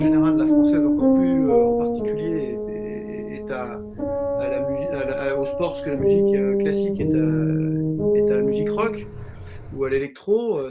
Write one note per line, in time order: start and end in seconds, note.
0.00 0.48 D#4
0.48 0.98 D4
0.99 1.48 C4
1.48 1.98 A#3
1.98 3.98 G#3
3.99 5.99 C#4
5.99 6.99 G3
7.00 7.98 D#3
7.98 8.98 G#3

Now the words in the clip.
général, la française encore plus euh, en particulier, est, à, au sport ce que la musique euh, classique est à, est à la musique rock ou à l'électro,